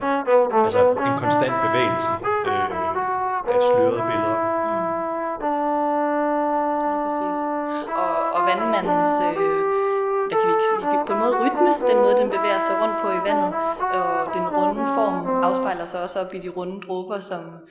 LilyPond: \new Staff \with { instrumentName = "trombone" } { \time 4/4 \tempo 4 = 122 cis'8 b8 a8 b8 cis'8 d'8 e'4~ | e'8 gis'8 fis'8 e'8 fis'4 b4 | e'2. d'4~ | d'1 |
e'4 f'8 e'8 d'4 g'4~ | g'4 a'4 d'8 e'8 fis'8 d'8 | b4 e'2 d'8 e'8 | fis'4 e'8 d'8 cis'4 c'4 | }